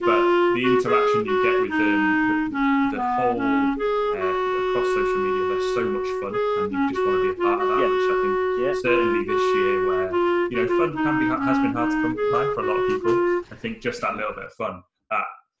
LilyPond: \new Staff \with { instrumentName = "clarinet" } { \time 4/4 \tempo 4 = 143 f'4. fis'8 gis'4 fis'4 | dis'2 cis'4 b4 | cis'4 gis'4 fis'2~ | fis'2. gis'4 |
cis'8 fis'4 f'8 fis'2~ | fis'4 f'4 fis'2 | f'4 fis'8 f'8 dis'4 cis'4 | dis'4 gis'4 fis'4 f'4 | }